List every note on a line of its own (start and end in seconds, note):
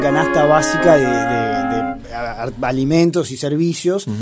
0.00 0.76 C#3
0.00 0.50 F4
0.00 1.95 G#4
0.00 0.50 C#5
0.50 0.99 D#4
0.50 0.99 D#5
0.76 0.99 C3
0.99 1.97 C#3
0.99 1.47 C#4
0.99 1.99 F5
1.47 1.96 C4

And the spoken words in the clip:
canasta básica de, alimentos y servicios